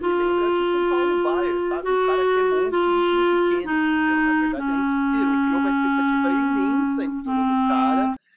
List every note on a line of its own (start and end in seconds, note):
0.01 1.82 F4
1.82 2.70 F#4
2.70 3.61 F4
3.64 4.55 D#4
4.56 7.24 C#4
7.24 8.15 C4